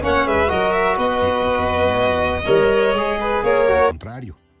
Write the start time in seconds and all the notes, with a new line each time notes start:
0.00 A#3 C#4 C#5 F#5
0.25 G#3 B4 E5
0.47 F#3 F#4 A#4 D#5
0.72 E5
0.95 B3 B4 D#5
2.45 G3 A#4 C#5
2.93 G#3 G#4
3.20 B4
3.42 A#3 A#4 C#5
3.67 F#4